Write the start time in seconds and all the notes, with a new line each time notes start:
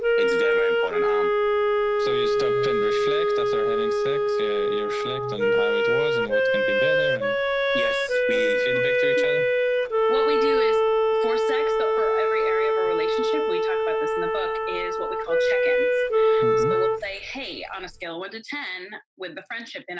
0.00 A#4
0.90 G#4
5.38 A#4
6.28 C5
7.19 C#5
8.08 B4
9.90 A4
15.27 B4
16.09 A4